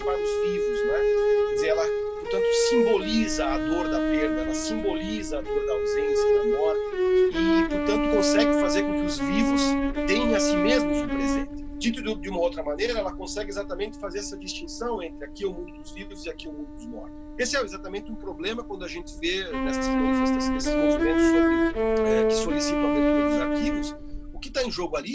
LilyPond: \new Staff \with { instrumentName = "viola" } { \time 4/4 \tempo 4 = 80 gis'2. ais'4 | dis'2.~ dis'16 gis'8.~ | gis'4~ gis'16 fis'8 e'8 d'4.~ d'16~ | d'16 cis'4 d'4. cis'8 d'8.~ |
d'1~ | d'1~ | d'2 c'4. d'8 | e'4 a4 d'2 | }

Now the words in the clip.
para os vivos, não é? Quer dizer, ela, portanto, simboliza a dor da perda, ela simboliza a dor da ausência, da morte, e, portanto, consegue fazer com que os vivos deem a si mesmos um presente. Dito de uma outra maneira, ela consegue exatamente fazer essa distinção entre aqui é o mundo dos vivos e aqui é o mundo dos mortos. Esse é exatamente um problema quando a gente vê nessas manifestações, nesses movimentos sobre é, que solicitam a abertura dos arquivos, o que está em jogo ali